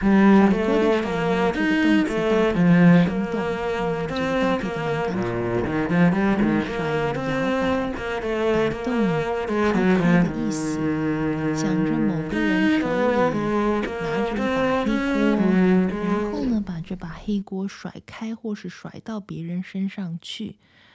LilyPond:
\new Staff \with { instrumentName = "cello" } { \time 4/4 \tempo 4 = 117 g4 a4 ais4 dis'4 | a4 f4 ais2 | c'4 ais4 ais,4 dis8 f8 | g8 dis8 ais4 c'4. ais8 |
a4 ais4. gis8 fis8 f8 | dis1 | dis'4 b4 gis4 ais4 | c'4 cis'4 fis4 gis4 | }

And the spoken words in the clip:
甩锅的甩呢，这个动词搭配得很生动，嗯，我觉得搭配得蛮刚好的，因为甩有摇摆、摆动、抛开的意思。想着某个人手里拿着一把黑锅，然后呢，把这把黑锅甩开，或是甩到别人身上去。